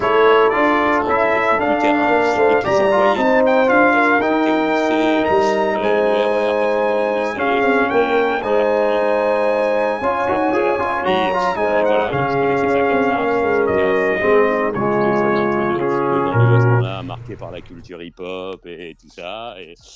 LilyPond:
<<
  \new Staff \with { instrumentName = "trumpet" } { \time 4/4 \tempo 4 = 114 cis''4 d''4 e''4 f''4~ | f''4 ais''4 a''8 g''8 f''4 | g''2 ais''4 gis''4~ | gis''2 f''4 g''4 |
gis''1~ | gis''4 ais''4 gis''8 fis''8 f''4~ | f''2 dis''2 | cis''2 gis'4 ais'4 | }
  \new Staff \with { instrumentName = "horn" } { \time 4/4 a'1 | ais'8 c''8 d''4 c''4. ais'8~ | ais'2. c''4~ | c''2 gis'4 ais'4 |
c''2. cis''4~ | cis''2 c''4 gis'4~ | gis'4 ais'2 gis'8 dis'8 | f'2. fis'4 | }
  \new Staff \with { instrumentName = "trombone" } { \time 4/4 e'4 f'4 e'4 d'4~ | d'4 g'8 f'8 dis'4 f'4 | dis'1~ | dis'2 cis'2 |
dis'2. f'8 fis'8 | gis'8 f'8 fis'8 f'8 dis'4 cis'4~ | cis'2. c'4 | gis2 cis'2 | }
  \new Staff \with { instrumentName = "tuba" } { \time 4/4 a4 d'4 cis'4 d'4 | ais8 a8 g4 c'4 d'4 | dis'2 g4 gis4~ | gis2 cis'8 c'8 ais4 |
gis2. cis'8 dis'8 | f'8 cis'8 fis4 gis4 cis4 | cis'8 c'8 ais8 gis8 fis4 gis4 | cis2. ais,4 | }
>>